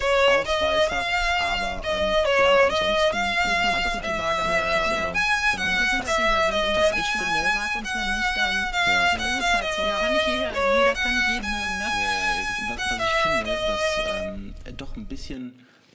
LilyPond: \new Staff \with { instrumentName = "violin" } { \time 4/4 \tempo 4 = 134 cis''4 dis''4 f''2 | dis''4 cis''4 dis''4 f''4~ | f''4 e''2~ e''8 gis''8~ | gis''8 fis''4 e''4 dis''4 gis''8~ |
gis''4. fis''2 f''8~ | f''8 fis''8 f''8 dis''2 cis''8~ | cis''8 fis''4 gis''2~ gis''8~ | gis''8 fis''8 e''4 dis''2 | }